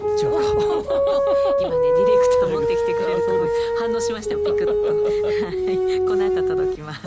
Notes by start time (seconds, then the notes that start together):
0.00 G#4
0.85 C#5
1.69 B4
2.49 A#4
4.21 G#4
5.49 F#4